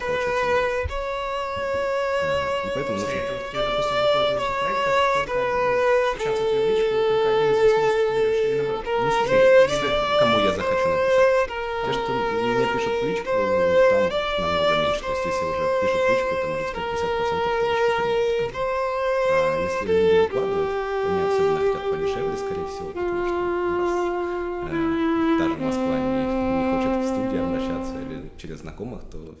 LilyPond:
\new Staff \with { instrumentName = "violin" } { \time 4/4 \tempo 4 = 68 b'4 cis''2. | d''4 cis''4 b'4 a'4~ | a'2 ais'8 c''8 d''4 | c''4 ais'2 c''4 |
d''4 c''2 ais'4~ | ais'4 c''4. a'8 g'4~ | g'2 f'2 | e'4 c'2. | }